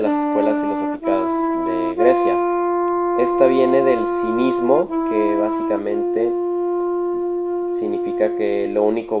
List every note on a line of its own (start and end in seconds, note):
0.00 0.97 D4
0.99 1.94 E4
1.94 4.84 F4
4.85 5.81 E4
5.81 9.18 F4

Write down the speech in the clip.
las escuelas filosóficas de Grecia. Esta viene del cinismo, que básicamente significa que lo único